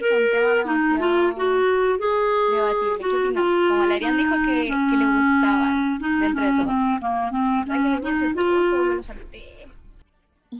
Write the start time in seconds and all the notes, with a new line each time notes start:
0.00 A#4
0.65 D#4
0.99 F4
1.36 F#4
1.98 G#4
2.99 F#4
3.33 F4
3.99 D#4
4.67 C#4
6.00 D#4
6.33 C#4
6.65 C4
7.01 A#3
7.31 C4
7.66 C#4
8.02 D#4
8.34 F4